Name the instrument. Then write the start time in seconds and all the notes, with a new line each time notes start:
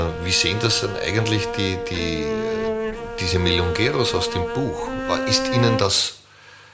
cello
0.00 A#3
1.97 A3
2.93 A#3
4.86 C4